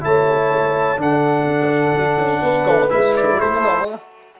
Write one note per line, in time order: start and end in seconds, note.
0.00 0.96 A3
0.00 0.96 E4
0.00 1.01 C#5
0.00 0.99 A5
0.96 1.93 D3
0.96 2.88 D4
0.96 2.42 A4
0.96 2.89 F#5
1.93 2.17 D4
2.17 2.41 C#4
2.42 2.66 B3
2.42 3.38 B4
2.66 2.90 A3
2.89 3.40 G#3
2.89 3.85 E4
2.89 3.13 E5
3.16 3.40 D5
3.40 3.85 A3
3.40 3.85 A4
3.40 3.85 C5